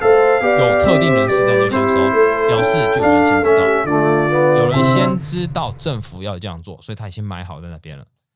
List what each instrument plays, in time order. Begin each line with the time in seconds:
0.00 tuba A3, trombone A4, horn C5, trumpet F5
0.40 tuba B3, trombone G4, horn D5
0.85 tuba C4, trumpet E5
1.06 horn C5
1.27 tuba G3, horn B4, trumpet D5
1.70 tuba C4, trombone E4, horn G4, trumpet C5
2.13 tuba A3, horn A4
2.57 tuba C#4, trumpet G5
2.98 trombone D4, tuba D4, trumpet F5
3.43 tuba A3, trombone C#4, trumpet E5
3.62 horn G4
3.84 tuba D3, trombone A3, horn F4, trumpet D5
4.29 trombone B3
4.70 tuba C3, trombone C4, horn E4, trumpet E5
4.92 horn D4